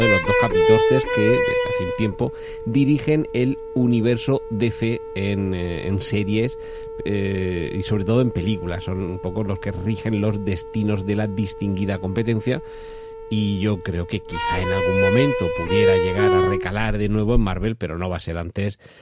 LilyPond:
\new Staff \with { instrumentName = "violin" } { \time 4/4 \tempo 4 = 115 c''8 b'8 a'4 b'2 | a'1~ | a'1~ | a'1~ |
a'1~ | a'1~ | a'2.~ a'8 ais'8 | b'2 ais'4 fis'4 | }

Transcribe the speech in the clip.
de los dos capitostes que desde hace un tiempo dirigen el universo DC en, eh, en series eh, y sobre todo en películas. Son un poco los que rigen los destinos de la distinguida competencia y yo creo que quizá en algún momento pudiera llegar a recalar de nuevo en Marvel, pero no va a ser antes